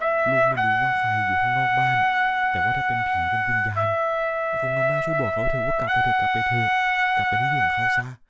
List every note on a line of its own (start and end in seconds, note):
0.00 0.54 E5
0.56 3.75 F#5
3.75 5.87 E5
5.87 8.02 F#5